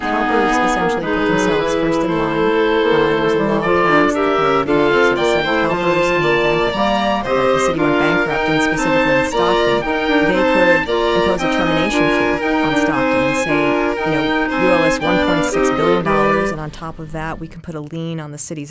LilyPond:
<<
  \new Staff \with { instrumentName = "oboe" } { \time 4/4 \tempo 4 = 116 gis'2 b'2 | c''2. d''4 | e''4 f''4 g''4 a''4~ | a''4 ais''4 dis''4 f''4 |
g''4 a''4 ais''4 g''4 | a''4 ais''4 g''8 gis''4. | g''4 gis''2 g''4 | gis''4 g''8 f''8 dis''4 d''4 | }
  \new Staff \with { instrumentName = "violin" } { \time 4/4 dis'2 gis'2 | a'1 | ais'4 a'4 d''8 c''4. | d''2 c''4 ais'4~ |
ais'4 c''4 d''4 ais'4 | c''4 d''4 dis''4 ais'4~ | ais'4 c''4 ais'2 | c''4 d''4 g'8 a'8 b'4 | }
  \new Staff \with { instrumentName = "clarinet" } { \time 4/4 b2 dis'4 e'4~ | e'2. f'4 | g'4 f'4. e'8 f'4~ | f'4 ais4 g'4 f'4 |
dis'2 f'4 dis'4~ | dis'4 f'4 dis'4 f'4 | dis'2 f'4 dis'4~ | dis'4 d'4 dis'8 f'8 g'4 | }
  \new Staff \with { instrumentName = "bassoon" } { \time 4/4 gis8 ais8 b8 ais8 gis8 fis8 e4 | a4. ais8 a8 g8 f8 d'8~ | d'8 cis'8 d'8 c'8 ais8 a8 f4 | ais4 g4 c'4 d'4 |
dis'4 c'4 ais4 dis'8 d'8 | c'4 ais4 c'4 d'4 | dis'8 d'8 c'4 d'4 dis'4 | c'4 b4 c'4 g4 | }
>>